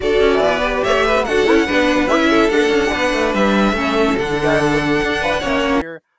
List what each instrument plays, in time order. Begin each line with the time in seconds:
0.00 cello D4, viola F#4, violin A4 D5
0.20 cello C#4
0.39 cello B3, violin B4
0.62 viola G4
0.83 cello A3, violin C#5 E5
1.04 violin B4
1.24 cello D4, viola F#4, violin A4 F#5
1.46 cello C#4, viola E4
1.65 cello B3, viola D4, violin B4
2.08 cello C#4, viola E4, violin E5
2.30 violin A4
2.49 cello D4, viola D4, violin F#5
2.68 cello C#4
2.91 cello B3, violin B4
3.13 cello A3
3.34 cello G3, violin E5
3.72 cello A3, viola C#4, violin A4
4.17 cello D3, viola D4, violin F#5
5.02 cello D4
5.21 violin B4
5.39 cello A#3, viola C#4, violin C#5